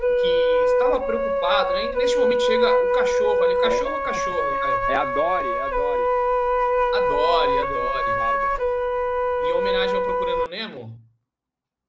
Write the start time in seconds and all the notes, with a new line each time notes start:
0.00 B4
0.98 C#5
1.94 B4
3.84 C#5
5.71 B4
7.62 C#5
8.58 B4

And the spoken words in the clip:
que estava preocupado, né? neste momento chega o cachorro ali, cachorro é, ou cachorro, Caio? É a Dori, é a Dori. Adore, adore. Em homenagem ao Procurando Nemo?